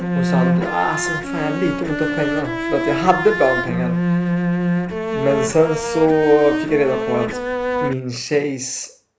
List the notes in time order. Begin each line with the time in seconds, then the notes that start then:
0.00 F3
0.65 F4
1.23 C#4
1.88 D4
2.45 E4
3.08 F4
3.68 F3
4.89 A3
5.51 A#3
6.09 D#4
6.68 A3
7.31 B3